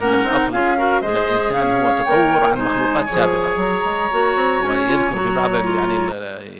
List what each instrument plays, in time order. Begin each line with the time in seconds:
0.00 bassoon A#3, clarinet C#4, oboe A#4, flute F#5
0.23 bassoon C4, clarinet D#4
0.51 bassoon C#4, clarinet F4, oboe G#4, flute F5
0.77 clarinet F#4, oboe A#4
1.01 bassoon G#3, clarinet G#4, oboe C5, flute D#5
1.52 bassoon C#4, oboe C#5, flute F5
2.04 bassoon A#3, clarinet A#4, flute G5
2.54 bassoon G#3, clarinet D#4, oboe C5, flute G#5
3.05 bassoon F3, clarinet G#4, oboe C#5
3.56 bassoon F#3, flute A#5
3.83 bassoon G#3
4.10 bassoon A#3, clarinet F#4
4.35 bassoon C4
4.62 bassoon C#4, flute G#5
4.84 clarinet F4
5.12 bassoon F#3, clarinet F#4, flute A#5
5.61 clarinet F4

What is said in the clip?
أن الأصل أن الإنسان هو تطور عن مخلوقات سابقة. ويذكر في بعض يعني